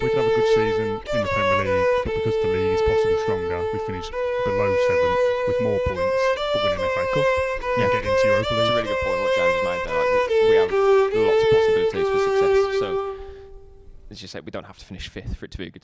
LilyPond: \new Staff \with { instrumentName = "violin" } { \time 4/4 \tempo 4 = 146 a'2~ a'8 d''8 cis''4 | b'4 a'2.~ | a'2 b'2~ | b'2~ b'8 c''4 d''8~ |
d''8 c''2 b'4 c''8~ | c''8 d''4 c''2~ c''8 | b'4 a'4 g'4 a'4~ | a'4 g'2. | }